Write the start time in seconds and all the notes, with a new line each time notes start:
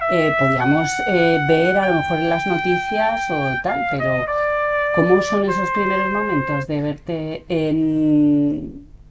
0.00 E5
0.59 F#5
1.81 G5
3.68 F5
3.99 D#5
4.26 D5
5.47 C5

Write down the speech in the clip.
podíamos ver a lo mejor en las noticias o tal, pero ¿cómo son esos primeros momentos de verte en,